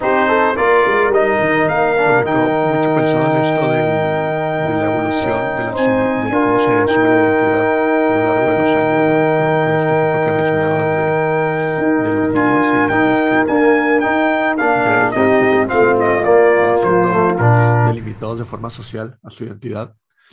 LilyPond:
<<
  \new Staff \with { instrumentName = "trumpet" } { \time 4/4 \tempo 4 = 107 c''4 d''4 dis''4 f''4 | g''1~ | g''2~ g''16 gis''4.~ gis''16~ | gis''16 g''2.~ g''8.~ |
g''1~ | g''2 gis''4 g''4 | gis''4 g''4 f''4 dis''4 | f''8 dis''8 d''4 c''4 ais'4 | }
  \new Staff \with { instrumentName = "horn" } { \time 4/4 g'8 a'8 ais'2.~ | ais'1~ | ais'2~ ais'16 c''4 ais'8.~ | ais'1~ |
ais'1~ | ais'1~ | ais'2~ ais'8 gis'8 g'4 | f'1 | }
  \new Staff \with { instrumentName = "trombone" } { \time 4/4 dis'4 f'4 dis'4. d'8 | dis'1~ | dis'2.~ dis'16 f'8.~ | f'16 dis'2.~ dis'8.~ |
dis'1~ | dis'2 f'4 dis'4 | ais4 dis'4 d'4 dis'4 | c'4 ais4. a8 d'4 | }
  \new Staff \with { instrumentName = "tuba" } { \time 4/4 c'4 ais8 gis8 g8 dis8 ais4 | dis1~ | dis16 dis'4 cis'4 c'4 d'8.~ | d'16 dis'2. dis8.~ |
dis1~ | dis4 dis'4 d'4 dis'4 | d'4 dis'4 ais4 c'4 | a4 ais4 f4 ais,4 | }
>>